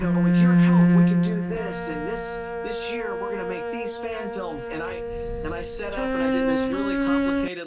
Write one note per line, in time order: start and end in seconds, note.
0.01 1.55 F3
1.55 5.95 A#3
5.95 6.72 C4
6.72 7.48 C#4